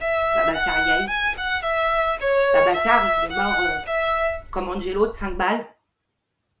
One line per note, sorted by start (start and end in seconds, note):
0.00 0.54 E5
0.54 1.07 F#5
1.07 1.35 G#5
1.37 1.62 F#5
1.62 2.17 E5
2.20 2.73 C#5
2.73 3.28 E5
3.29 3.85 F#5
3.86 4.42 E5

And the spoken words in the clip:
Babacar Gay. Babacar, il est mort euh, comme Angelo de 5 balles